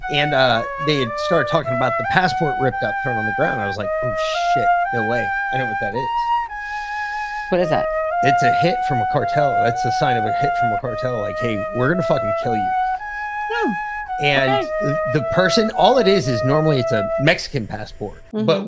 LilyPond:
\new Staff \with { instrumentName = "flute" } { \time 4/4 \tempo 4 = 111 fis''4 cis''4 d''4 e''8. g''16 | fis''4 g''2 dis''4 | f''4 g''2 ais''4 | gis''2 dis''4 f''4 |
fis''4 f''4 fis''4 f''4 | dis''2 e''4 fis''4 | gis''2 fis''8 e''8 dis''4 | e''4 fis''8 e''8 dis''4 e''4 | }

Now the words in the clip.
And uh they had started talking about the passport ripped up, thrown on the ground. I was like, oh shit, no way. I know what that is. What is that? It's a hit from a cartel. That's a sign of a hit from a cartel. Like, hey, we're gonna fucking kill you. Oh, And th- the person, all it is is normally it's a Mexican passport. But Mhm.